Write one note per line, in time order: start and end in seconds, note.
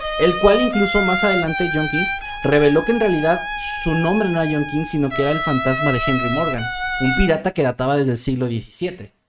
0.00 0.72 D#5
0.72 1.45 F5
1.47 2.20 G5
2.21 5.10 G#5
5.10 6.56 E5
6.58 7.31 F#5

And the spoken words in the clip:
el cual incluso más adelante John King reveló que en realidad su nombre no era John King sino que era el fantasma de Henry Morgan un pirata que databa desde el siglo XVII.